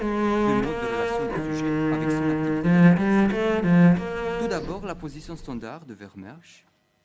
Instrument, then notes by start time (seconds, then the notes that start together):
cello
0.00 G#3
0.64 A#3
1.36 D#3
2.63 F3
2.97 G3
3.31 A3
3.63 F3
3.97 A#3